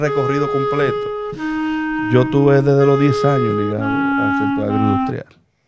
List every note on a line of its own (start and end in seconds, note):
0.04 1.35 G#4
1.35 2.72 D#4
2.77 3.76 G#4
3.76 4.65 C#4
4.65 5.11 C4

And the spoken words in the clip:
recorrido completo, yo tuve desde los 10 años ligado al sector agroindustrial.